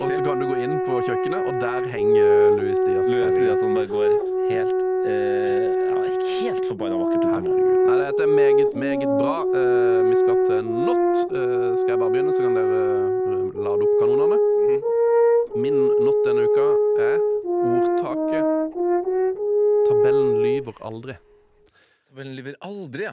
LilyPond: \new Staff \with { instrumentName = "horn" } { \time 4/4 \tempo 4 = 93 fis'2. gis'4 | fis'2 gis'8 fis'4.~ | fis'2~ fis'8 e'4 fis'8~ | fis'8 gis'4 cis'4 fis'4.~ |
fis'8 f'4 fis'2~ fis'8~ | fis'4 gis'2 ais'4 | gis'2. f'4 | dis'4 f'8 fis'8 gis'2 | }